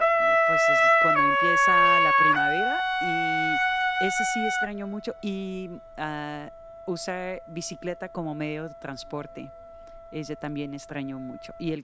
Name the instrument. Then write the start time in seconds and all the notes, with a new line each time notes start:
trumpet
0.00 E5
1.15 C#5
2.35 F#5
4.66 E5